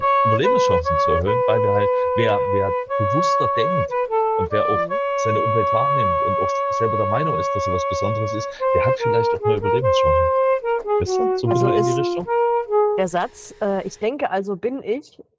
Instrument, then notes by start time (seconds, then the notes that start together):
saxophone
0.00 C#5
0.41 B4
0.82 C#5
1.24 B4
2.87 C#5
3.88 B4
4.07 A4
4.49 D5
4.87 C#5
8.59 C5
8.97 A#4
9.39 G#4
9.60 A#4
9.81 C5
10.61 A#4
10.83 G#4
11.03 F#4
11.41 F4
12.25 A#4
12.65 G#4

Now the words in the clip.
Überlebenschancen zu erhöhen, weil wir halt, wer, wer bewusster denkt und wer auch Mhm. seine Umwelt wahrnimmt und auch selber der Meinung ist, dass er was Besonderes ist, der hat vielleicht auch mehr Überlebenschancen. Wisst ihr? So ein Also bisschen in die Richtung? Der Satz, äh, ich denke, also bin ich,